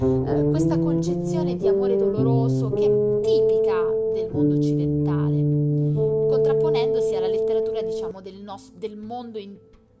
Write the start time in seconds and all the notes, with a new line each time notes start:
0.00 C3
0.28 D3
0.55 E3
1.05 F3
1.61 G3
2.16 C3
2.71 G#3
3.22 A3
4.33 D3
5.95 A3